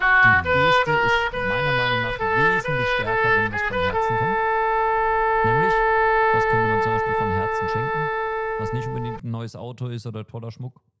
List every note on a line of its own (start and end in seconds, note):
0.00 0.42 F#4
0.45 0.86 B4
0.86 1.29 A#4
1.33 2.19 B4
2.19 2.63 A4
2.64 3.05 B4
3.05 3.49 A4
3.52 3.71 G#4
3.71 3.92 B4
3.92 9.18 A4